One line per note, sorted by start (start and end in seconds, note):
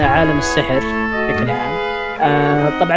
0.00 0.35 C#4
0.00 1.09 E4
0.00 0.73 G#4
0.00 1.10 C#5
0.36 0.73 B3
0.73 1.45 A3
0.73 1.45 A4
1.11 1.44 F#4
1.11 1.46 D#5
1.44 2.18 G#3
1.44 2.17 G#4
1.44 2.18 B4
1.44 2.19 F5
2.18 2.54 A#3
2.18 2.56 F#4
2.18 2.57 C#5
2.18 2.91 F#5
2.56 2.91 C4
2.56 2.91 D#4
2.56 2.91 D#5